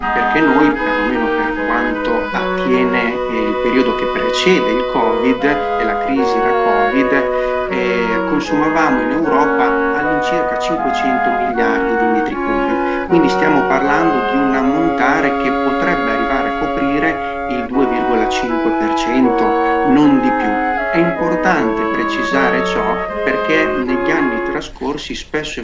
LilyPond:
<<
  \new Staff \with { instrumentName = "flute" } { \time 4/4 \tempo 4 = 78 gis'4. ais'8 b'4 cis''4 | dis''2. f''4 | fis''8 f''8 dis''4 cis''4 b'4 | cis''4 dis''4 f''4 fis''4 |
gis''4 fis''2 f''4~ | f''2. fis''4 | gis''4 fis''4 gis''8 fis''8 e''8 dis''8 | cis''4 dis''2 cis''4 | }
  \new Staff \with { instrumentName = "oboe" } { \time 4/4 dis'4 gis'8 g'8 gis'8 b'4 ais'8 | b'1 | cis''4. b'8 ais'4 gis'4 | fis'2 gis'4 fis'4 |
cis''8 b'8 ais'4 c''4 cis''4~ | cis''2. b'4~ | b'4 cis''4 gis'2 | cis''2 c''4 gis'4 | }
  \new Staff \with { instrumentName = "clarinet" } { \time 4/4 b8 cis'8 dis'2 fis'4~ | fis'2. gis'4 | fis'2~ fis'8 e'8 dis'4 | cis'4 b2 cis'8 dis'8 |
f'4 fis'4 gis'2~ | gis'2. fis'4 | e'2 dis'4 cis'8 dis'8 | e'4 a'4 gis'8 fis'8 f'4 | }
  \new Staff \with { instrumentName = "bassoon" } { \time 4/4 gis8 ais8 b8 ais8 gis4 fis4 | b2~ b8 ais8 gis4 | ais4 b4 fis4 gis4 | ais4 b4 gis4 ais4 |
cis'4 fis4 gis4 cis'4~ | cis'2. dis'4 | e'4 ais4 c'4 cis'8 b8 | a8 gis8 fis4 gis4 cis4 | }
>>